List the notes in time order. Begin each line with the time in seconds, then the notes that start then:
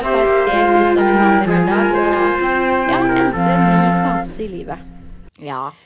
0.00 C4 G4 C5 E5
0.25 A#3
0.46 G#3 F4 F5
0.97 G3 A#4 G5
1.20 E4
1.44 F3 F4 G#4 G#5
1.67 G3 A#4
1.89 G#3 C5
2.13 A#3
2.40 C4 G5
2.86 C3 E4
3.07 A#4
3.32 F3 C4 A4 F5